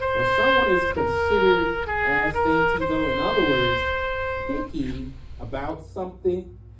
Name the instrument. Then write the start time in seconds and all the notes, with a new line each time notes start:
oboe
0.00 C5
0.96 A#4
1.86 G#4
2.34 A#4
2.80 C5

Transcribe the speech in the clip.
When someone is considered as dainty, though, in other words, picky about something,